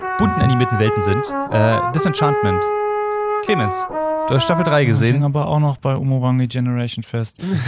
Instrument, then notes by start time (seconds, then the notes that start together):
trombone
0.00 F#4
0.85 G#4
1.27 C#4
1.52 D#4
1.71 F4
1.95 G4
2.17 G#4
3.46 F#4
3.92 D#4
4.35 E4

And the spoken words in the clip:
bunten animierten Welten sind. Äh, Disenchantment. Clemens, du hast Staffel 3 gesehen. Ich aber auch noch bei Umurangi Generation fest.